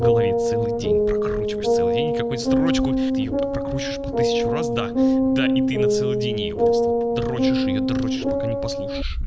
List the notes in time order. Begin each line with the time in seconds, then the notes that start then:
0.00 A#3
0.83 G#3
1.63 A#3
2.45 C4
3.31 C#4
4.12 A#3
4.95 C4
5.73 G#3
6.57 A#3
7.37 C4
8.23 C#4